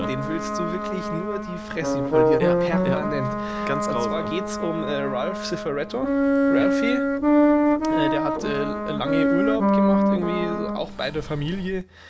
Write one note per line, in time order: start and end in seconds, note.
0.00 1.79 G#3
1.79 2.09 C#3
2.10 2.39 D#3
2.39 2.69 F3
2.70 3.00 F#3
3.00 6.00 G#3
6.01 7.21 C#4
7.21 7.79 D4
7.79 8.39 D#4
8.41 9.01 G#3
9.03 9.58 C#4
9.58 10.18 G3
10.20 10.80 G#3